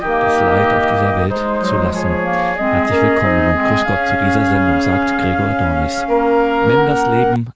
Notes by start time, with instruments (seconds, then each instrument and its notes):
0.00 bassoon D#3, oboe G4, flute D#5
0.07 clarinet A#3
1.28 clarinet G#3, bassoon G#3, oboe D#4, flute C5
1.61 bassoon F#3
1.91 bassoon F3, oboe G#4, flute C#5
2.23 clarinet A#3
2.56 bassoon G#3, clarinet C4, flute D#5
2.88 bassoon A#3, clarinet C#4
3.21 bassoon C4, clarinet D#4
3.52 bassoon G#3, clarinet C4
3.84 bassoon C#4, clarinet C#4, flute F5
4.50 bassoon C#3
5.45 bassoon C#4
6.07 bassoon A#3, oboe A#4
6.74 flute F#5